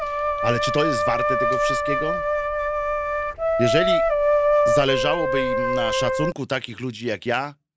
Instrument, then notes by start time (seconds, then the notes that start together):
flute
0.00 D5
3.37 E5
4.09 D5
4.86 C5